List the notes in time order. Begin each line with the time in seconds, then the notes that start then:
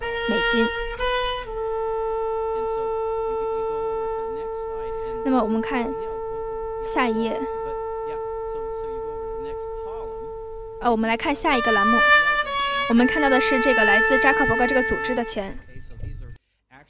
0.01 A#4
0.98 B4
1.46 A4
11.51 D5
12.45 C#5
12.96 A4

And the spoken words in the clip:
美金。那么我们看下一页。啊，我们来看下一个栏目。我们看到的是这个来自扎克伯格这个组织的钱。